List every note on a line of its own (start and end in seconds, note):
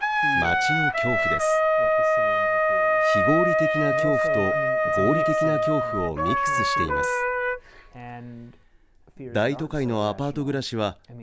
0.00 0.44 G#5
0.44 0.92 F#5
0.93 1.39 E5
1.39 6.15 D#5
6.16 6.88 C#5
6.88 7.59 B4